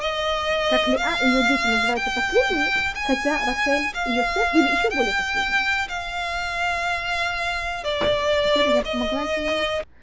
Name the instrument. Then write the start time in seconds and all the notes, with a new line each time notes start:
violin
0.00 D#5
0.97 F5
1.95 G5
2.94 G#5
3.93 F5
4.90 G5
5.88 F5
7.83 D5
8.84 D#5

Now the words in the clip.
Как Леа и ее дети называются последние, хотя Рахель и Йосеф были еще более последние. Смотри, я помогла этим немножко.